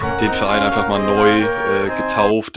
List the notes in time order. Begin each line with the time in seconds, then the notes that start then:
0.00 A#3 C#4 A#4 F#5
0.26 C4 D#4
0.44 C#4 F4 G#4 F5
0.70 F#4 A#4
0.92 C4 G#4 C5 D#5
1.16 F5
1.37 A#3 A#4 C#5 G5
1.85 C4 D#4 C5 G#5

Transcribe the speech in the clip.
den Verein einfach mal neu äh, getauft.